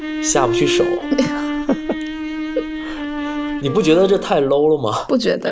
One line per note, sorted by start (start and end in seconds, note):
0.00 0.33 D#4
0.33 0.99 F4
1.01 1.67 D4
1.68 2.96 D#4
2.96 3.61 D4
3.64 4.30 A#3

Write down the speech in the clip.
下不去手，你不觉得这太 low 了吗？不觉得？